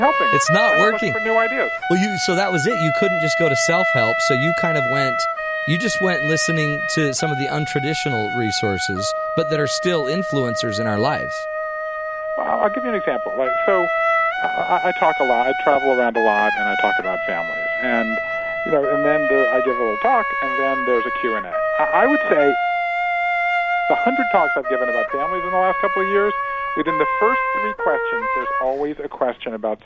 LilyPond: \new Staff \with { instrumentName = "trumpet" } { \time 4/4 \tempo 4 = 67 cis''8 dis''8 e''4 fis''4 e''4~ | e''2 dis''2 | fis''2 dis''2~ | dis''2. e''4 |
fis''2 gis''8 fis''8 e''4~ | e''4 dis''4 cis''2 | dis''4 f''2~ f''8 dis''8 | cis''2 c''4 ais'8 c''16 cis''16 | }